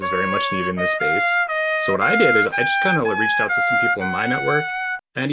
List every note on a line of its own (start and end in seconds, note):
0.00 0.75 C#5
0.77 0.99 D#5
0.99 1.48 F5
1.48 1.98 D#5
2.00 2.50 F5
2.51 3.01 G5
3.03 3.48 G#5
3.48 3.98 F5
4.00 4.99 F#5